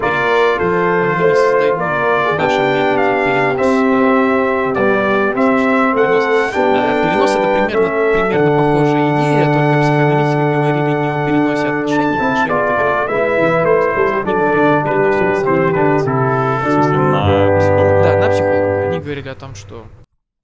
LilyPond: <<
  \new Staff \with { instrumentName = "trumpet" } { \time 4/4 \tempo 4 = 101 d''4 c''2 d''4 | g''4 f''4 e''2 | d''4 e''4 fis''4 g''4~ | g''4 e''4 fis''2~ |
fis''1 | a''4 d''4 e''4 c''4 | d''4 b'4 c''8 b'8 a'4~ | a'4 g'2. | }
  \new Staff \with { instrumentName = "horn" } { \time 4/4 ais'4 a'4 c''4 ais'8. gis'16 | g'1~ | g'2 a'4 g'8 a'8 | b'4 a'2.~ |
a'1~ | a'4 gis'8 a'8 b'4. a'16 g'16 | a'4 g'2. | fis'4 d'2. | }
  \new Staff \with { instrumentName = "trombone" } { \time 4/4 f'1 | d'2 c'2 | g4 c'2 d'4~ | d'4 cis'4 d'2~ |
d'1~ | d'8 e'8 f'4 e'2 | d'2 c'8 d'8 e'4 | d'8 c'8 b2. | }
  \new Staff \with { instrumentName = "tuba" } { \time 4/4 ais4 f4 a4 ais4 | b2 c'2 | b4 c'4 a4 b4 | g4 a4 d2~ |
d2. d'4~ | d'8 c'8 b8 a8 gis8 e8 a8 g8 | fis8 d8 g8 fis8 e8 d8 c4 | d4 g,2. | }
>>